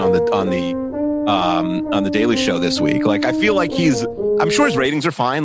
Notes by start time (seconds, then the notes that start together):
0.00 A#3
0.46 C4
0.92 D4
1.40 D#4
1.85 D4
2.32 C4
2.76 D4
3.22 D#4
3.45 D4
3.71 C4
3.92 A#3
4.17 G#3
4.62 A#3